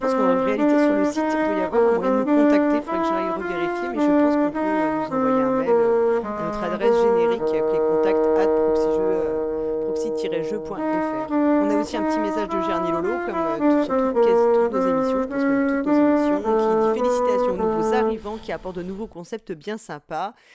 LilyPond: \new Staff \with { instrumentName = "bassoon" } { \time 4/4 \tempo 4 = 106 c'4 d'4 dis'4 ais8 c'8 | d'4 e'4 f'4 d'4 | dis'4 c'4 ais4 gis4 | ais4 dis2.~ |
dis2. dis'4 | d'4 dis'4 e'4 f'8 e'8 | d'8 c'8 ais4 c'4 cis'4 | d'4 a4 b4 a4 | }